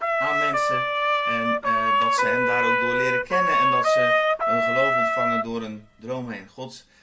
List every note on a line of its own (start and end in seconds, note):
0.00 0.53 E5
0.53 1.62 D5
1.63 2.17 C#5
2.17 3.27 B4
3.30 3.83 C#5
3.83 4.38 D#5
4.39 5.48 E5